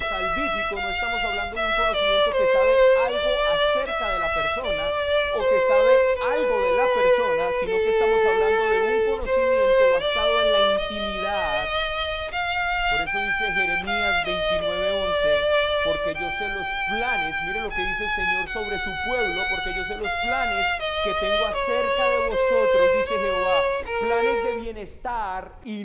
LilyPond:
\new Staff \with { instrumentName = "violin" } { \time 4/4 \tempo 4 = 78 e''4 f''4 e''8 d''8 c''4 | d''4 e''4 d''4 c''4 | b'2 a'2 | c''4 d''4 dis''2 |
f''4 g''4 f''8 dis''8 d''4~ | d''4 g''2 gis''4 | fis''2 f''4 dis''4 | cis''4 c''4 cis''4 ais'4 | }